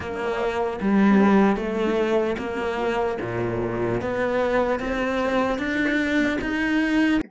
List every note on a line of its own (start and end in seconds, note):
0.00 0.79 A#3
0.81 1.56 G3
1.56 2.36 A3
2.37 3.17 A#3
3.21 4.01 A#2
4.01 4.79 B3
4.79 5.58 C4
5.58 6.38 D4
6.41 7.21 D#4